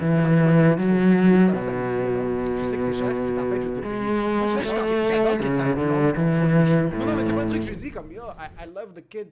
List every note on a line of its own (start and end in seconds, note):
0.00 0.77 E3
0.77 1.52 F#3
1.52 3.82 B2
3.82 4.59 G#3
4.64 5.39 A3
5.39 5.76 C#3
5.76 6.14 D3
6.16 6.90 E3
6.90 7.67 A2